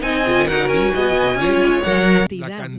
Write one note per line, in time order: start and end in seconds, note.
0.00 0.47 C4
0.00 0.23 D#4
0.00 0.47 D#5
0.00 0.47 G#5
0.26 0.48 F4
0.47 0.68 D#4
0.47 1.39 F#4
0.47 0.92 A#4
0.47 0.68 F#5
0.68 0.90 C#4
0.68 1.81 G#5
0.94 1.34 B3
0.94 1.38 D#5
1.34 1.80 C#4
1.34 1.84 F4
1.34 2.27 C#5
1.82 2.27 F#3
1.82 2.27 A#4
1.82 2.27 F#5